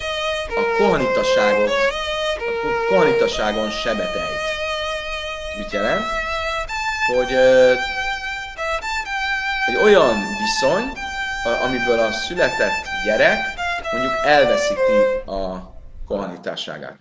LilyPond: \new Staff \with { instrumentName = "violin" } { \time 4/4 \tempo 4 = 126 dis''4 ais'4 c''4. cis''8 | dis''4 ais'2 dis''4~ | dis''1 | e''2 a''4 g''4~ |
g''2 e''8 a''8 g''4~ | g''4 a''2 g''4~ | g''2 a''4 g''4~ | g''8 f''8 e''4 d''4 c''4 | }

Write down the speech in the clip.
a kohanitasságot, a kohanitasságon sebet ejt. Ez mit jelent? Hogy hogy olyan viszony, amiből a született gyerek mondjuk elveszíti a kohanitásságát,